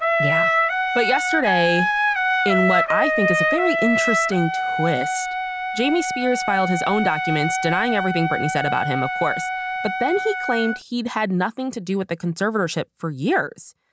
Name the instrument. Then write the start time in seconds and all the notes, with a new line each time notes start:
trumpet
0.00 E5
0.69 F#5
1.43 G#5
2.15 F#5
2.49 E5
2.87 D#5
3.58 E5
4.30 F#5